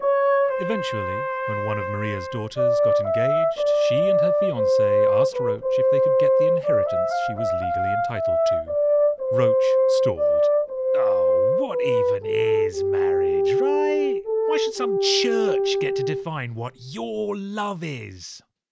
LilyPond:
\new Staff \with { instrumentName = "horn" } { \time 4/4 \tempo 4 = 118 cis''4 c''2.~ | c''4 d''4 e''4 d''4~ | d''4 c''4. b'8 c''4~ | c''4 d''8 e''8 f''8 e''8 f''4 |
e''4 d''4 c''2 | d''4 c''2 b'4 | a'4 g'2. | a'4 g'2. | }